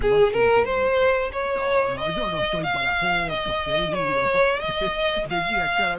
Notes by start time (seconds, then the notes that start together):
0.01 G#4
0.32 A#4
0.64 C5
1.32 C#5
1.97 D#5
2.63 F5
3.28 D#5
3.94 C#5
4.59 D#5
5.30 F5